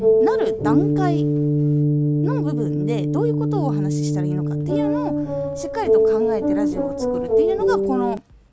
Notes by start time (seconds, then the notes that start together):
0.00 A3
0.61 D3
4.68 D4
5.25 C#4
5.85 A3
6.41 D4
6.75 C#4
6.99 B3
7.28 A3
7.58 G3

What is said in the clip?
なる段階の部分でどういうことをお話ししたらいいのかっていうのをしっかりと考えてラジオを作るっていうのがこの